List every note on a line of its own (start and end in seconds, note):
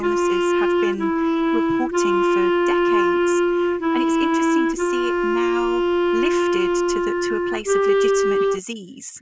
0.00 0.95 F4
0.97 1.90 E4
1.90 3.79 F4
3.79 4.74 E4
4.75 7.61 F4
7.65 8.59 G4